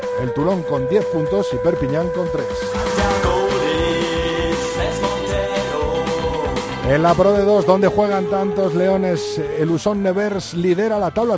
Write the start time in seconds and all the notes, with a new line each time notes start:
0.00 B4
0.26 A#4
0.52 B4
6.92 A4
7.20 G#4